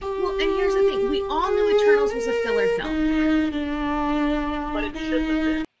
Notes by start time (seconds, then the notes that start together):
0.01 G4
1.43 G#4
2.10 A#4
2.83 D#4
3.51 D4
4.94 D#4